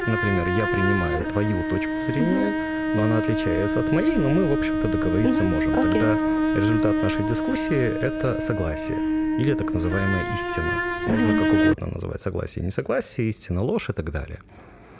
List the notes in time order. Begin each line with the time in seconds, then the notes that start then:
0.00 F4
1.23 D#4
9.90 F4
11.14 D#4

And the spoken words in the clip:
Например, я принимаю твою точку зрения, но она отличается от моей, но мы, в общем-то, договориться Мгм, можем. окей. Тогда результат нашей дискуссии– это согласие или так называемая истина. Можно как угодно называть согласие, несогласие, истина, ложь и так далее.